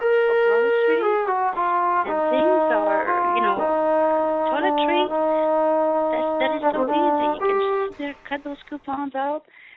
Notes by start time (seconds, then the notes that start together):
0.00 A#4
1.01 G#4
1.27 F#4
1.55 F4
2.07 D#4
3.06 F4
3.58 D#4
4.59 D4
5.09 D#4
6.61 D4
6.74 C4
6.86 D4
7.40 G4